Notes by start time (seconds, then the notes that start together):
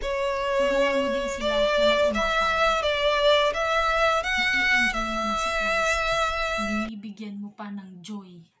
0.02 C#5
1.40 D5
2.14 E5
2.82 D5
3.53 E5
4.23 F#5
4.93 E5